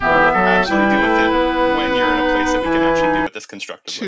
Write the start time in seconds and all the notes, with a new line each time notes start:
0.00 E3 B3 G4 E5
0.33 F#3 A4
0.65 G3 E4 B4 G5
1.00 A3
1.31 B3 F#5
1.98 D#4
2.61 E3 E4 G#5
2.98 D#4